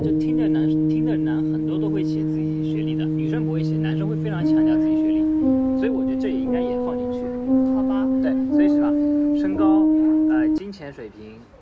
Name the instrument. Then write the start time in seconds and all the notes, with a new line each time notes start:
tuba
0.00 D#3
4.40 D#4
5.41 C4
6.45 B3
7.46 C4
8.49 D4
9.54 D#4